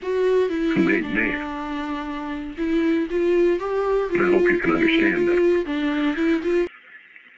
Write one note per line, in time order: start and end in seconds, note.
0.02 0.49 F#4
0.49 1.00 E4
1.02 2.56 D4
2.57 3.08 E4
3.10 3.59 F4
3.59 4.09 G4
4.09 4.61 F4
4.63 5.14 E4
5.14 5.65 F4
5.65 6.16 D4
6.16 6.41 E4
6.42 6.67 F4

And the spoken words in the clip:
who made man. And I hope you can understand that.